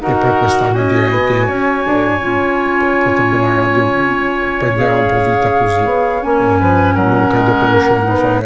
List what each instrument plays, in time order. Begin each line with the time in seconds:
0.00 bassoon D#4, clarinet F#4, oboe A#4, flute F#5
0.73 bassoon C#4, oboe D#5, flute G#5
1.10 bassoon B3
1.46 bassoon C#4, oboe C#5
1.85 bassoon D4
2.20 bassoon C#4, clarinet F4
4.76 clarinet G#4, flute F5
5.84 bassoon B3
6.22 bassoon A#3, clarinet C#4, flute G#5
6.59 bassoon F3, oboe B4
6.94 bassoon F#3, oboe A#4, flute F#5
7.32 bassoon G#3
7.69 bassoon A#3
8.04 bassoon B3, clarinet D#4